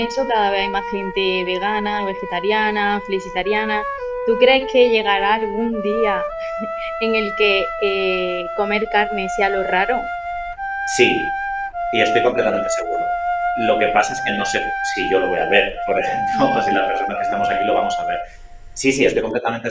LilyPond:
\new Staff \with { instrumentName = "flute" } { \time 4/4 \tempo 4 = 105 ais'2 b'2~ | b'2 cis''4 b'4 | a'2 d''4 e''4~ | e''2.~ e''8 f''8~ |
f''2~ f''8 g''4.~ | g''8 f''4 e''4 f''4.~ | f''8 g''2. f''8 | g''2 f''2 | }